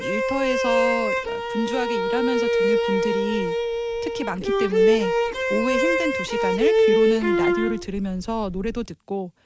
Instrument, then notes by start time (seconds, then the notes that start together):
violin
0.00 C5
1.24 A#4
4.43 G4
4.72 A4
5.00 A#4
5.33 C5
6.28 A#4
6.59 A4
7.21 F4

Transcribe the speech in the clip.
일터에서 분주하게 일하면서 듣는 분들이 특히 많기 때문에 오후에 힘든 두 시간을 귀로는 라디오를 들으면서 노래도 듣고